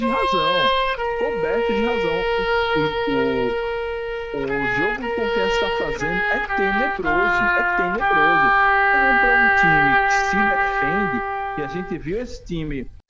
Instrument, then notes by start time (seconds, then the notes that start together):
oboe
0.00 C5
0.97 A#4
4.48 G#4
5.02 A#4
5.99 G#4
6.48 G4
7.04 F4
7.98 G4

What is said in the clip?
de razão. Cobertos de razão. O, o, o jogo que o Confiança está fazendo é tenebroso, é tenebroso. Mesmo para um time que se defende, e a gente viu esse time